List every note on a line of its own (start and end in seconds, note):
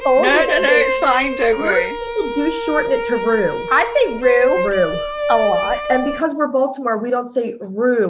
0.00 1.49 C5
1.50 4.21 A#4
4.21 4.70 C5
4.72 6.20 D5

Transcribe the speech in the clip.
Oh No, no, yeah. no, it's fine. Don't Most worry. people do shorten it to roo. I say rue Roo. A lot. And because we're Baltimore, we don't say roo.